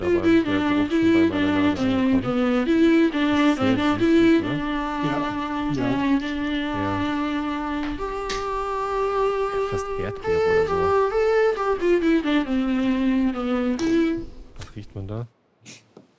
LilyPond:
\new Staff \with { instrumentName = "viola" } { \time 4/4 \tempo 4 = 135 f'8 e'8 d'4 e'4 d'4 | c'4 b4 e'4 d'4 | c'8 d'8 e'4 d'2~ | d'4 cis'4 d'2~ |
d'2 g'2~ | g'2. a'4 | g'4 a'4 g'8 f'8 e'8 d'8 | c'2 b4 e'4 | }